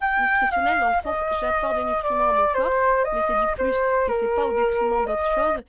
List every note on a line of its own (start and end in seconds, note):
0.00 0.51 G5
0.51 1.01 F5
1.03 2.03 D#5
2.03 2.54 D5
2.54 3.04 C5
3.04 3.55 D#5
3.57 4.08 C5
4.08 5.06 A#4
5.06 5.57 D#5